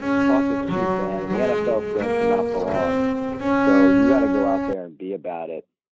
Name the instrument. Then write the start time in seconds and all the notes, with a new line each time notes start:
double bass
0.00 C#4
0.69 F#3
1.33 G#3
2.01 A#3
2.74 C4
3.40 C#4